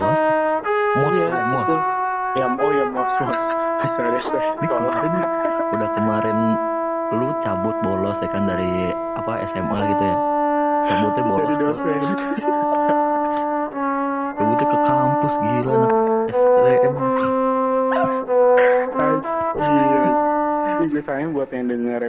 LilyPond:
\new Staff \with { instrumentName = "trombone" } { \time 4/4 \tempo 4 = 92 dis'4 gis'4 fis'2 | gis'8 fis'8 e'4. dis'8 e'4~ | e'1~ | e'2. d'4~ |
d'2 cis'4 d'4~ | d'4 cis'4 d'2 | a4 b4 c'2 | b4 c'8 e'8 d'2 | }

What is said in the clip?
owas? Mos, iya, mos. itu. Ya, oh ya mos mos. Sorry. Ini sekolah. udah kemarin lu cabut bolos ya kan dari apa SMA gitu ya. Cabutnya bolos Dari ke, dosen. cabutnya ke kampus gila anak STM. Anjir. Ini gue sayang buat yang denger